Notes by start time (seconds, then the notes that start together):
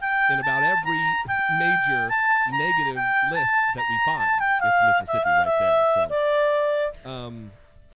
0.00 G5
0.41 A5
0.84 A#5
1.27 G5
2.08 A5
2.51 A#5
2.95 G5
3.33 A5
3.77 A#5
4.18 A5
4.39 G5
4.59 F5
5.07 E5
5.24 F5
5.44 E5
6.09 D5